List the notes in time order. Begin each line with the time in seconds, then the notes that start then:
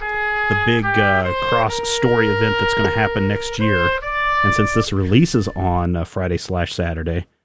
0.00 G#4
0.82 G4
1.23 C5
1.68 A#4
3.59 C5
4.01 D5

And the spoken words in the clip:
the big uh, cross story event that's going to happen next year. And since this releases on uh, Friday slash Saturday,